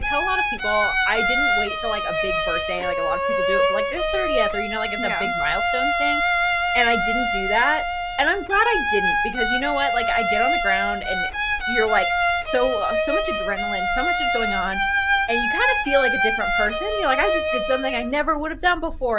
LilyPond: \new Staff \with { instrumentName = "violin" } { \time 4/4 \tempo 4 = 106 gis''4 fis''4 f''4 dis''4~ | dis''4 cis''2 dis''4 | f''1~ | f''2. gis''4~ |
gis''8 fis''8 f''2~ f''8 fis''8 | gis''8 fis''8 f''4 dis''2 | f''2 g''4 gis''4 | g''4 f''8 dis''2~ dis''8 | }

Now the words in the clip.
tell a lot of people I didn't wait for like a big birthday, like a lot of people do it for like their thirtieth or you know, like it's yeah. a big milestone thing, and I didn't do that, and I'm glad I didn't because you know what, like I get on the ground and you're like so uh, so much adrenaline, so much is going on and you kind of feel like a different person. You're like, I just did something I never would have done before,